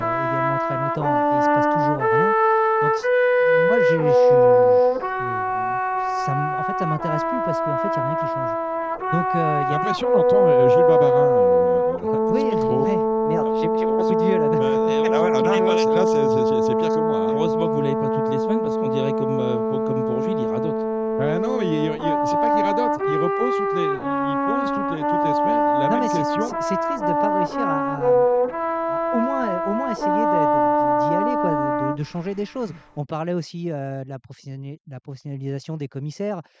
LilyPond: \new Staff \with { instrumentName = "trombone" } { \time 4/4 \tempo 4 = 60 e'4 d'4 a'4 b'4 | b4 fis'2 e'4~ | e'4 fis'4 b2 | a1~ |
a1~ | a2 d'4 g'4 | cis'4 d'4. e'8 d'8 cis'8 | b8 e'4. d'2 | }